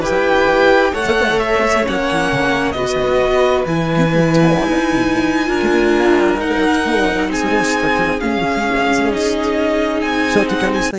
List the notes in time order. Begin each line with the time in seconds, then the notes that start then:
0.00 E4 G4 B4 G5
0.92 A3 A4 C#5 F#5
1.39 E5
1.82 C#4 F#5
1.88 A#3
2.71 B3 F#4 B4 D#5
3.66 E3 E4 G#5
4.59 D#4
5.45 D4 F4 A#4
6.37 D#4 F#5
7.28 C4 G#4 G#5
8.20 C#4 F5
9.10 D#4 D#5
10.01 C4 G#5
10.48 F#5
10.74 G#5